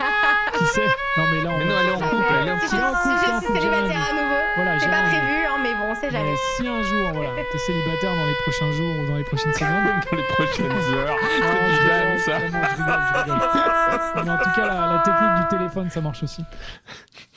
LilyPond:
\new Staff \with { instrumentName = "oboe" } { \time 4/4 \tempo 4 = 122 gis'4 ais'8 c''8 cis''4 c''4 | ais'4 gis'8 fis'8 f'4 ais'4 | gis'1~ | gis'8 c''4 cis''4 b'4.~ |
b'2. a'8 g'8~ | g'8 c''4 b'4 a'4.~ | a'4. g'8 fis'4 e'4~ | e'4 fis'4 e'2 | }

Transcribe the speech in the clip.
Qui sait Non, mais là, on Mais non, elle est en couple, elle est en si couple. en si je en suis couple, célibataire à nouveau, Voilà, c'est pas prévu, hein, mais bon, on sait jamais. Mais si un jour, voilà, t'es célibataire dans les prochains jours ou dans les prochaines semaines, Dans les prochaines heures. non, C'est je du Dan, rigole, ça. vraiment, je rigole, je rigole. Mais en tout cas, la, la technique du téléphone, ça marche aussi.